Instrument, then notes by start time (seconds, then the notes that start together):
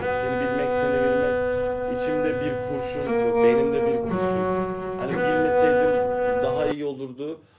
double bass
0.00 B3
3.07 A#3
4.10 F#3
5.16 B3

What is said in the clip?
seni bilmek, seni bilmek İçimde bir kurşun yok beynimde bir kurşun. Hani bilmeseydim daha iyi olurdu.